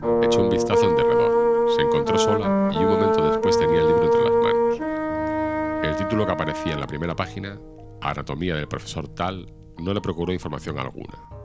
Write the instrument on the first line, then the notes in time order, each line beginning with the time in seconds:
bassoon
0.02 A#2
0.70 A#3
2.04 A3
2.42 G3
2.73 A3
3.40 A#3
4.78 D#4
6.83 D#3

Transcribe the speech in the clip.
Echó un vistazo en derredor, se encontró sola y un momento después tenía el libro entre las manos. El título que aparecía en la primera página, Anatomía del profesor Tal, no le procuró información alguna,